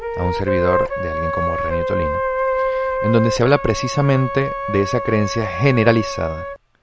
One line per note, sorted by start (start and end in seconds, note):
0.00 0.42 A#4
0.45 0.88 C5
0.89 1.70 C#5
1.70 3.39 C5
3.41 6.56 C#5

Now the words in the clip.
a un servidor de alguien como Reni Tolina, en donde se habla precisamente de esa creencia generalizada